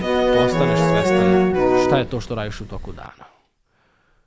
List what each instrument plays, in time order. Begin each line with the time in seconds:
0.00 cello B3, saxophone B3, flute F#4, violin D#5
0.51 cello E3, flute G#4, violin C#5
0.75 saxophone A#3
0.90 saxophone G#3
1.02 cello F#3, saxophone A#3, flute F#4
1.52 cello B2, saxophone D#4, violin B4